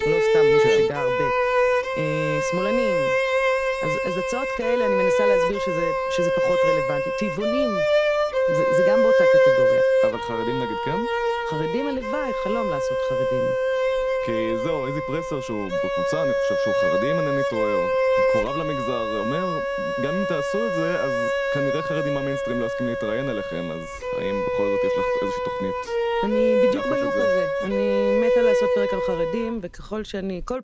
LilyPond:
\new Staff \with { instrumentName = "violin" } { \time 4/4 \tempo 4 = 65 a'4 b'4 c''2~ | c''4 b'4 c''2 | d''4 c''2 ais'4~ | ais'4 c''2.~ |
c''4 cis''2 c''4 | cis''1~ | cis''2 b'2 | ais'8 b'8 cis''4 b'2 | }